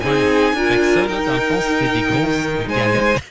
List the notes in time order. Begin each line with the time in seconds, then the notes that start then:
0.00 C4 D#4 G#4 G#5
0.53 D4 F4 A#4
1.07 D#4 G5
2.11 D#3
2.66 G#3 C5 G#5